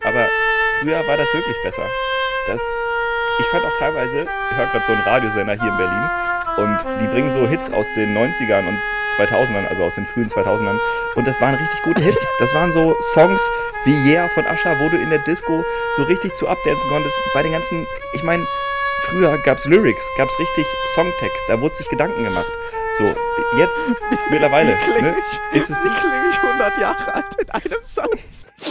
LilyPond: \new Staff \with { instrumentName = "oboe" } { \time 4/4 \tempo 4 = 70 a'4 ais'4 c''4 ais'4~ | ais'4 g'4. f'4 e'8 | c'4 gis'2. | ais'4 gis'4 c''4 ais'4 |
gis'2 ais'4 c''4~ | c''4 cis''2 c''4~ | c''4. ais'4 a'8 ais'4 | gis'2 g'2 | }